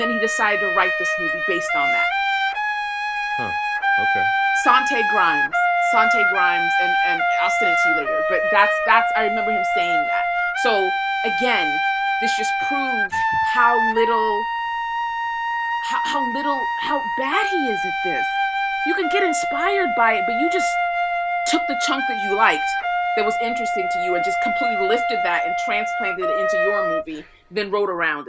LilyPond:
\new Staff \with { instrumentName = "trumpet" } { \time 4/4 \tempo 4 = 71 dis''2 f''8 g''8 gis''4~ | gis''8 g''4 gis''4 f''4 g''8~ | g''8 f''4 dis''4 f''4.~ | f''8 g''2. a''8~ |
a''8 ais''2.~ ais''8~ | ais''8 g''2 f''4.~ | f''2 g''4 f''4~ | f''2. dis''4 | }